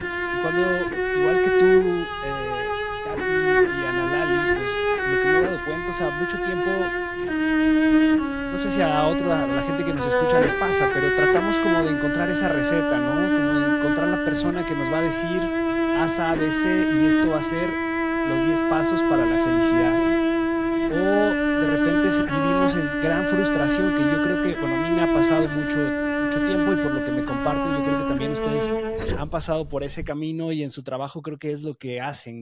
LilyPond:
\new Staff \with { instrumentName = "cello" } { \time 4/4 \tempo 4 = 66 f'4 fis'4 gis'4. fis'8 | f'4 gis'8 fis'8 f'2 | dis'4 cis'2 b8 g'8 | fis'8 e'8 d'2. |
e'2 dis'4 e'4~ | e'2. d'4~ | d'8 cis'8 d'2 e'4 | d'2 cis'4 a4 | }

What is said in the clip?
Y cuando, igual que tú, eh, Katy y Analali, pues lo que me he dado cuenta, o sea, mucho tiempo, no sé si a otra, a la gente que nos escucha les pasa, pero tratamos como de encontrar esa receta, ¿no? Como de encontrar la persona que nos va a decir, haz A, B, C, y esto va a ser los 10 pasos para la felicidad. O de repente vivimos en gran frustración, que yo creo que, bueno, a mí me ha pasado mucho, mucho tiempo y por lo que me comparten, yo creo que también ustedes han pasado por ese camino y en su trabajo creo que es lo que hacen,